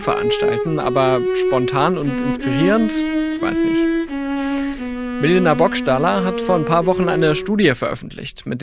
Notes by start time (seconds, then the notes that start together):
0.00 G#4
0.65 F#4
2.05 B3
2.40 C#4
2.73 D#4
3.39 E4
4.08 C#4
4.77 B3
6.14 A#3
6.81 F#3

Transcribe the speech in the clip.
veranstalten, aber spontan und inspirierend, ich weiß nicht. Melina Bockstaller hat vor ein paar Wochen eine Studie veröffentlicht mit